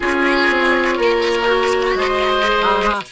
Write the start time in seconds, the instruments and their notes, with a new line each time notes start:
0.00 bassoon C#4, clarinet F4, oboe G#4, flute C#5
0.49 bassoon C4
0.96 bassoon A#3, oboe A#4
1.46 clarinet F#4
1.94 bassoon G#3, oboe C5, flute D#5
2.43 clarinet G#4